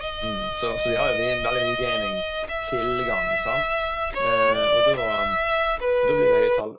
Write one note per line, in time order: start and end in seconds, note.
0.00 2.47 D#5
2.48 4.12 E5
4.14 4.55 C#5
4.55 4.96 D5
4.97 5.79 E5
5.80 6.61 B4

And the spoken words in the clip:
Mm, så, så, vi har jo veldig mye gaming-tilgang, sant. Eh, og, da, og, da, blir det høye tall.